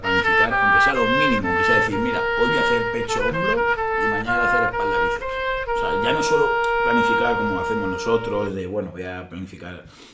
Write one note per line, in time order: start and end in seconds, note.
0.03 0.23 A#4
0.23 0.47 A4
0.50 0.94 G4
0.94 1.41 C5
1.43 1.90 A4
1.91 3.08 A#4
3.08 3.19 A4
3.19 3.31 B4
3.32 3.56 C5
3.56 3.76 A#4
3.76 4.23 A4
4.26 4.71 F4
4.71 5.19 A#4
5.20 5.66 C5
5.66 8.50 A#4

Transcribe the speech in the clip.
planificar, aunque sea lo mínimo, aunque sea decir, mira, hoy voy a hacer pecho-hombro y mañana voy a hacer espalda-bíceps. O sea, ya no solo planificar como lo hacemos nosotros, de, bueno, voy a planificar